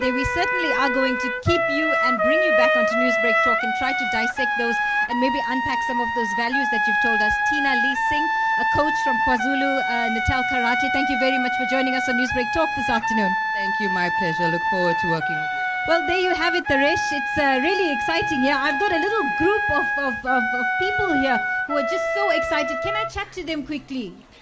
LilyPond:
\new Staff \with { instrumentName = "trumpet" } { \time 4/4 \tempo 4 = 83 b'2 e''4 dis''4 | e''4 fis''4 gis''4 ais''4~ | ais''4 gis''2 a''4~ | a''4 fis''2.~ |
fis''4 gis''4 a''2~ | a''4 fis''2 gis''4~ | gis''1 | fis''2 e''2 | }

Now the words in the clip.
there. We certainly are going to keep you and bring you back onto Newsbreak Talk and try to dissect those and maybe unpack some of those values that you've told us. Tina Lee Singh, a coach from KwaZulu uh, Natal Karate, thank you very much for joining us on Newsbreak Talk this afternoon. Thank you. My pleasure. Look forward to working with you. Well, there you have it, Taresh. It's uh, really exciting here. I've got a little group of, of, of, of people here who are just so excited. Can I chat to them quickly?